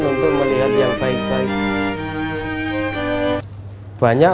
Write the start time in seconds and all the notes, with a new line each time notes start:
0.00 C4 D#4 G4 C5
0.24 A#3
0.48 G#3 G#4
0.73 D5
0.97 G3 A#4 D#5
1.46 D4 F5
1.95 D#3 D#4 G5
2.44 D#4
2.70 C5
2.93 B3 D4 D5